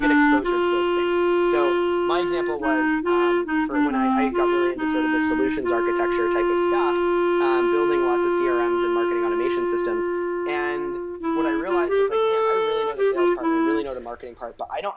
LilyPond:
\new Staff \with { instrumentName = "clarinet" } { \time 4/4 \tempo 4 = 139 d'4 f'2.~ | f'2 dis'4 f'4 | dis'8 d'8 c'4 f'4 dis'4~ | dis'4 f'2.~ |
f'1~ | f'1~ | f'2 e'4 f'8 g'8 | a'2 g'8 f'8 e'4 | }